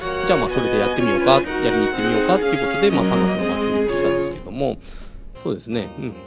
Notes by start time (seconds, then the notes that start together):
0.00 A#3 F#4 C#5 F#5
0.48 B3 D#5 G#5
0.96 C#4 F4 C#5
1.19 B4
1.43 D#4 A#4 F#5
1.49 F#4
1.91 C4 D#4
1.97 G#4
2.41 C#4 F5
2.88 F#3 A#4 D#5
3.12 C4
3.25 A#3
3.37 G#3 C4 G#4
3.87 C#3 F4 C#5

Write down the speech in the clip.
じゃあまあそれでやってみようか、やりに行ってみようかっていうことで、まあ3月の末に行ってきたんですけども、そうですね、うん。